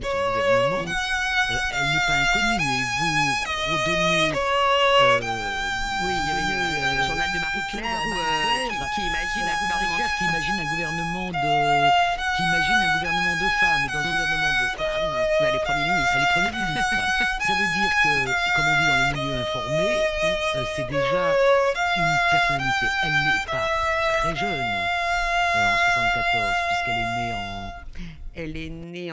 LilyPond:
\new Staff \with { instrumentName = "violin" } { \time 4/4 \tempo 4 = 69 cis''4 fis''4 f''4 gis''4 | dis''4 cis''4 g''2~ | g''4 ais''4 gis''2~ | gis''4 f''4 fis''4 gis''4 |
fis''4 dis''4 f''4 fis''4 | gis''4 f''4 dis''2 | cis''4 f''4 g''4 e''4 | f''1 | }